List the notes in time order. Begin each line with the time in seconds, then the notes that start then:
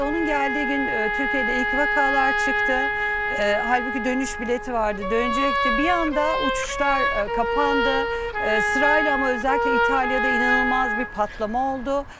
0.00 G#4
5.00 C#5
6.11 C5
6.67 C#5
7.26 A#4
8.33 G#4
9.47 A#4
10.01 G#4